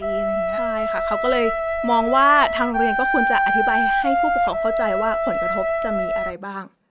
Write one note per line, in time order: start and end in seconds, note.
0.00 2.73 E5
2.73 4.03 G5
4.03 4.49 F5
4.51 6.33 E5